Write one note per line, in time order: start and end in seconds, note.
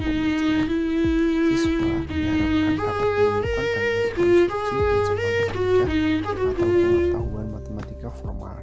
0.00 0.67 D#4
0.67 2.05 E4
2.09 2.77 D#4
2.77 3.43 G#4
3.43 4.12 A#4
4.16 4.49 F4
4.49 5.17 G#4
5.17 5.51 A#4
5.54 5.86 F#4
5.86 6.21 D#4
6.24 6.36 G#4
6.36 6.54 F#4
6.56 7.25 F4